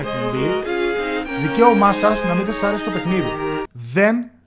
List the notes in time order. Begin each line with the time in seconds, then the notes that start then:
0.00 G#3 G#4 C5 D#5
0.34 F#4 A#4
0.63 C#4 F4 G#4 F5
0.97 C4 D#4
1.24 A#3 C#4 A#4 G5
1.83 G#3 D#4 C5 G#5
2.17 G#4
2.45 D#4 C#5 A#5
2.78 D#5
2.92 F5
3.05 D#3 G4 D#5
3.37 A#4